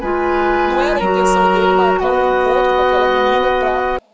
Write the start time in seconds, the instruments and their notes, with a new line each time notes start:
0.00 bassoon G#3, clarinet F4, oboe B4, flute G#5
0.99 bassoon F#3, clarinet F#4, oboe A#4, flute A#5
1.98 bassoon B3, oboe D#5, flute F#5